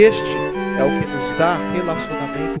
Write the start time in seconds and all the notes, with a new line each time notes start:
0.00 D3 F#4 C5 A5
0.51 G3 B4 G5
0.77 E4
1.04 B3 D4 F#5
1.31 A3
1.52 G3 E5
1.82 G#3 C#4
1.94 B3
2.07 A3 C#4 A4
2.31 A#3 G4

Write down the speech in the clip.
este é o que nos dá relacionamento